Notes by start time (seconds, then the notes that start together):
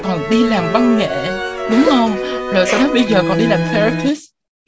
0.00 A3 A4 C#5 E5
0.55 G4
1.06 A#3 F#4 F#5
1.57 E5
2.05 B3 B4 D#5
3.06 E3 E4 G#5
3.57 D#4